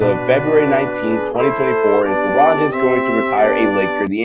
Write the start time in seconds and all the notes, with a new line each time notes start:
0.00 B2 D4 F#4 B4
0.67 B3
1.01 G#4
1.36 A3 E4 A4 C5
2.04 B3 D4 G4 D5
2.71 C4 E5
3.38 B3 D4 D5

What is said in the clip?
of February 19th, 2024, is LeBron James going to retire a Laker? The